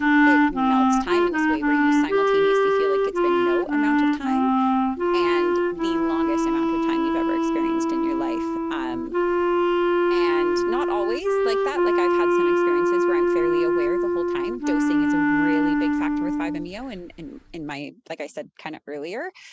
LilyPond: \new Staff \with { instrumentName = "clarinet" } { \time 4/4 \tempo 4 = 115 d'4 c'4 f'8 dis'8 d'4 | g'2 f'4 d'4 | c'4. f'4. e'4~ | e'1~ |
e'4. f'2~ f'8~ | f'4. g'4 f'4.~ | f'1 | d'1 | }